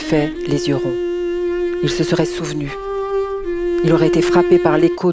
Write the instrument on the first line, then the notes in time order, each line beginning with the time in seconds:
viola
0.00 D#4
0.34 F4
2.67 G4
3.44 F4